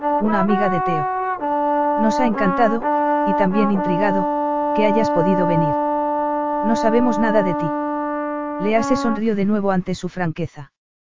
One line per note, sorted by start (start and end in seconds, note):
0.00 0.23 D4
0.26 0.48 E4
0.48 1.39 F#4
1.39 2.32 D4
2.34 2.80 C#4
2.82 3.50 D4
3.50 3.73 C#4
3.75 8.74 D4
8.74 9.21 C#4